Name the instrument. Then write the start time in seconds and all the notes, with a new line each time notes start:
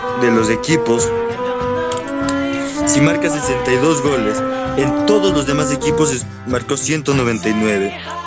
bassoon
0.00 B3
0.68 A#3
1.34 B3
2.03 C#4
2.74 D4
3.40 B3
4.10 C4
4.79 D4
5.45 C4
5.80 A#3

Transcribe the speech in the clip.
de los equipos, si marca 62 goles, en todos los demás equipos marcó 199